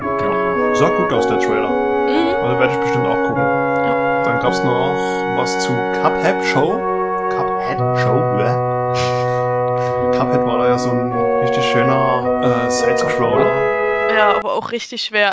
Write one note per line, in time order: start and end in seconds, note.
0.00 0.54 C#4
0.00 0.56 E4
0.00 1.11 G#4
0.00 1.12 C#5
0.54 1.10 B3
0.54 1.11 D#4
1.11 1.66 A#3
1.11 6.66 C#4
1.11 1.67 F#4
1.11 3.34 F#5
1.66 2.22 B3
1.66 2.22 G#4
2.22 3.32 C#4
2.22 3.32 A#4
3.32 4.43 C#3
3.32 4.44 B4
3.32 4.43 F5
4.43 7.77 F#3
4.43 7.76 A#4
4.43 6.65 F#5
6.67 13.31 F#4
6.67 7.78 C#5
7.76 9.99 B2
7.76 11.10 B4
7.76 11.10 D#5
10.00 11.11 B3
11.10 12.21 A#3
11.10 12.21 C#5
11.10 12.22 C#5
12.21 12.77 B3
12.21 14.42 B4
12.21 13.35 D#5
12.78 13.33 A#3
13.31 14.42 G#3
13.31 14.42 G#4
13.31 14.42 E5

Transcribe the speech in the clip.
Ja. Genau. Sah gut aus, der Trailer. Mhm. Also werde ich bestimmt auch gucken. Ja. Dann gab's noch was zu Cuphead Show. Cuphead Show, bleh. Cuphead war da ja so ein richtig schöner äh, Sidescroller. Ja, aber auch richtig schwer.